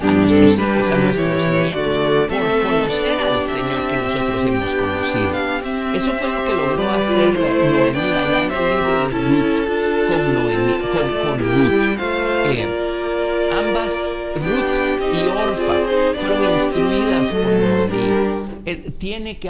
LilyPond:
<<
  \new Staff \with { instrumentName = "violin" } { \time 4/4 \tempo 4 = 104 g'8 a'8 b'4 cis''4 d''4 | e''4 d''4 e''4.~ e''16 g''16~ | g''4~ g''16 f''8 e''2 d''16~ | d''8. c''4 g''4 e''4 a''16~ |
a''2.~ a''8. g''16~ | g''8. f''4 d''2~ d''16~ | d''4 g''4 dis''4 d''8 c''8 | d''4 dis''4. c''8 ais'4 | }
  \new Staff \with { instrumentName = "violin" } { \time 4/4 d'4 g'2 fis'4 | a'4. g'2~ g'8~ | g'2~ g'8. c''4 b'16~ | b'8. c''4 d''4 c''8 ais'8 a'16~ |
a'2~ a'8. d''4 g'16~ | g'8. c''4 ais'2~ ais'16~ | ais'4 g'2 gis'4 | g'2 a'4 g'4 | }
  \new Staff \with { instrumentName = "viola" } { \time 4/4 b8 c'8 d'4 e'4 a4 | c'4 d'2 c'4 | d'4.~ d'16 c'4 g'4~ g'16~ | g'16 f'8 e'4 d'4 g'4 e'16~ |
e'8. f'2. e'16~ | e'8. f'2.~ f'16~ | f'4 d'4 dis'8 g'8 f'8 dis'8 | d'4 c'4 a4 d'4 | }
  \new Staff \with { instrumentName = "cello" } { \time 4/4 g,4 g8 fis8 e4 d4 | a4 b4 c'2 | b4.~ b16 c'2 g16~ | g8. a4 b4 c'4 cis'16~ |
cis'8. d'4. c'8 ais8 a8 ais16~ | ais16 g8 a4 ais2~ ais16~ | ais4 b4 c'2 | b4 c'4 fis4 g4 | }
>>